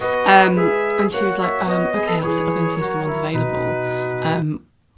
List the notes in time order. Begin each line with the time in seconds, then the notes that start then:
0.00 B3 F#4 B4 D#5
0.54 G#3 G#4 E5
1.11 A#3 F#4 C#5 F#5
1.41 E5
1.64 B3 D#5
1.94 G#4 B4
2.06 A4
2.21 E3 G#4 C#5
2.75 F#3 F#4 A#4
3.06 E4
3.32 B2 D#4 F#4 B4